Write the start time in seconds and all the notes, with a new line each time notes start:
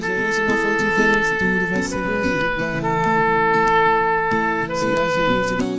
0.01 A4
1.90 B4
2.83 A4
4.68 B4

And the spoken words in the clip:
gente não for diferente, tudo vai ser igual. Se a gente não